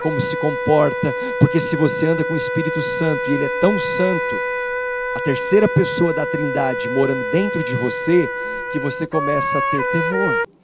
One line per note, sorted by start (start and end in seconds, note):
0.00 9.10 B4
9.12 9.78 C#5
9.78 10.12 B4
10.12 10.45 A#4